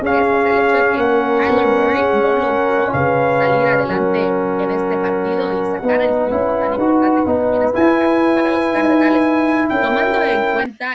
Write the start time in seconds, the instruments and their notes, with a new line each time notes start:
0.00 tuba C#4, trombone C#4, horn G#4, trumpet F5
0.97 tuba A#3, horn A#4, trumpet F#5
1.49 tuba B3
1.94 tuba C#4, horn G#4
2.41 horn A#4
2.93 tuba C#3, horn B4, trumpet F5
3.87 tuba F#3, horn A#4, trumpet F#5
5.82 tuba B3, trombone D#4, horn B4
6.30 tuba C#4, trombone E4
6.77 tuba D#4, trombone F#4
7.26 tuba B3, trombone D#4
7.73 trombone E4, tuba E4, trumpet G#5
8.72 tuba D#4
9.69 tuba C#4, horn A#4, trumpet G5